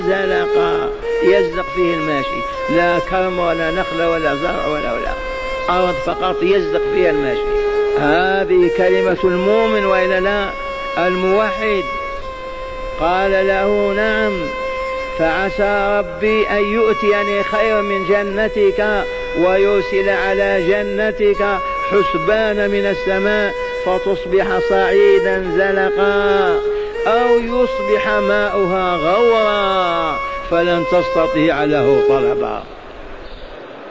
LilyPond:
\new Staff \with { instrumentName = "viola" } { \time 4/4 \tempo 4 = 59 gis'4 ais'8 cis''4 c''8 cis''4~ | cis''4 c''4 gis'2~ | gis'8 ais'8 c''4 cis''2 | c''1 |
cis''2 b'2~ | b'4 cis''4 b'2 | ais'4 gis'4. ais'8 c''4 | cis''2 c''4 gis'4 | }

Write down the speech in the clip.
زلقا. يزلق فيه الماشي. لا كرم ولا نخل ولا زرع ولا ولا. أرض فقط يزلق فيها الماشي. هذه كلمة المؤمن وإلا لا؟ الموحد. قال له نعم. فعسى ربي أن يؤتيني خيرا من جنتك ويرسل على جنتك حسبان من السماء فتصبح صعيدا زلقا. أو يصبح ماؤها غورا فلن تستطيع له طلبا.